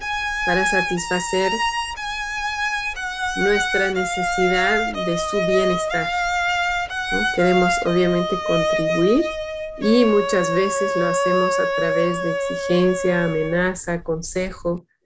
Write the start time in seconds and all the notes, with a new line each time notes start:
0.00 G#5
0.97 A#5
1.96 G#5
2.96 F#5
3.95 F5
4.94 D#5
5.89 F5
6.89 F#5
7.38 F5
7.85 D#5
9.81 C#5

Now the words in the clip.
para satisfacer nuestra necesidad de su bienestar. Queremos obviamente contribuir y muchas veces lo hacemos a través de exigencia, amenaza, consejo,